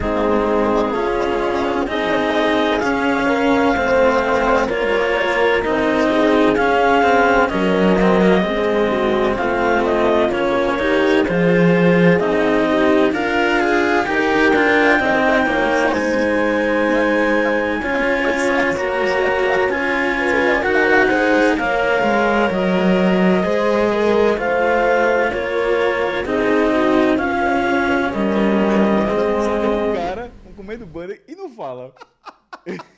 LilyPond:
<<
  \new Staff \with { instrumentName = "clarinet" } { \time 4/4 \tempo 4 = 64 gis'2 dis''4 f''4~ | f''4 cis''4 dis''4 f''4 | dis''2 f''8 dis''8 cis''4 | c''4 dis''4 f''4 g''4~ |
g''4 gis''2. | ais''4 gis''4 fis''4 f''4 | dis''2 f''4 cis''4 | dis''4 f''4 dis''2 | }
  \new Staff \with { instrumentName = "horn" } { \time 4/4 dis'4 f'4 gis'4. ais'8 | c''4 ais'4. gis'4. | ais'4 gis'8 fis'8 f'4. g'8 | gis'4. g'8 f'4 ais'4 |
dis''8 cis''8 c''2 cis''4~ | cis''4. b'8 ais'8 c''8 cis''4~ | cis''4 c''8 ais'8 c''4 ais'4 | gis'8 fis'8 f'4 ais'4 gis'4 | }
  \new Staff \with { instrumentName = "cello" } { \time 4/4 c'4 cis'4 dis'4 cis'4 | c'4 f'4 dis'4 cis'8 c'8 | cis'8 c'16 ais16 c'2 cis'8 dis'8 | f'4 dis'4 ais'8 gis'8 g'8 f'8 |
dis'2. f'4 | fis'4 f'4 fis'8 gis'8 ais'4~ | ais'4 gis'4 f'2 | dis'4 cis'2 c'4 | }
  \new Staff \with { instrumentName = "cello" } { \time 4/4 gis4 cis'4 c'4 cis'4 | a4 ais4 c'4 cis'4 | fis4 gis4 a4 ais4 | f4 c'4 d'4 dis'8 d'8 |
c'8 ais8 gis2 cis'4 | ais4 cis'4 dis'4 ais8 gis8 | fis4 gis4 a4 ais4 | c'4 cis'4 g4 gis4 | }
>>